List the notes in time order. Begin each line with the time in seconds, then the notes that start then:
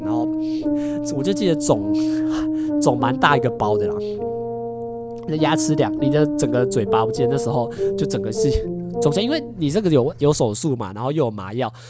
0.00 D#4
0.62 D4
1.80 D#4
2.68 D4
2.98 C4
3.29 A#3
3.59 G#3
4.18 A#3
5.37 D#4
5.98 D4
6.56 G3
6.85 A3
7.15 A#3
7.76 G3
8.34 A3
8.63 F3
8.93 A#3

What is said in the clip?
然后我就记得肿肿蛮大一个包的啦，你的牙齿两，你的整个嘴巴，我记得那时候就整个是。首先，因为你这个有有手术嘛，然后又有麻药，